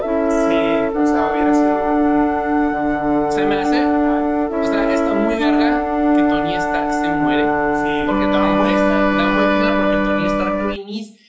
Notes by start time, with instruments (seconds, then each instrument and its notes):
0.00 bassoon C#4, clarinet E4, oboe A4, flute E5
0.92 clarinet D4, bassoon D4, flute F#5
2.71 bassoon D3
3.62 bassoon D4
4.48 bassoon C#4, clarinet E4, flute E5
5.37 clarinet D4, bassoon D4, flute F#5
7.18 bassoon D3
8.06 bassoon G3, oboe B4, flute D5